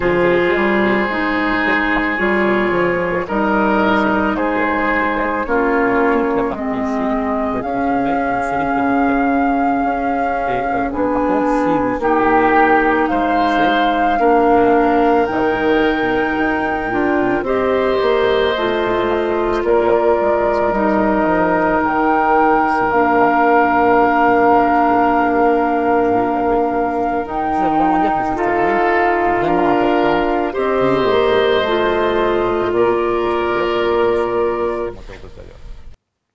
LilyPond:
<<
  \new Staff \with { instrumentName = "flute" } { \time 4/4 \tempo 4 = 55 c''2 cis''4 dis''4 | c''4 cis''4 dis''4 f''4~ | f''2 gis''4 g''4 | f''2 g''2 |
dis''2 d''4 dis''4 | g''4 f''2.~ | f''4 g''4 f''2 | dis''2 d''2 | }
  \new Staff \with { instrumentName = "oboe" } { \time 4/4 gis'2. ais'4 | gis'4 f'4 gis'2~ | gis'2. g'4 | c''4 ais'2. |
c''2 ais'2~ | ais'1~ | ais'2 a'4 ais'4 | c''2 ais'2 | }
  \new Staff \with { instrumentName = "clarinet" } { \time 4/4 f'4 dis'4 f'4 dis'4~ | dis'4 cis'4 c'4 cis'4~ | cis'2 d'4 dis'4~ | dis'4 d'4 dis'4. f'8 |
g'4 f'2 dis'4~ | dis'4 d'2.~ | d'4 dis'4 f'2 | g'4 f'2. | }
  \new Staff \with { instrumentName = "bassoon" } { \time 4/4 f8 g8 gis4 g8 f8 g4 | gis4 ais4 gis4 cis'4 | cis4 cis'4 b4 ais4 | gis4 ais4 dis4 dis'8 d'8 |
c'8 ais8 a4 ais8 gis8 g8 f8 | dis4 ais2.~ | ais4 dis'2 d'4 | c'8 ais8 a4 ais2 | }
>>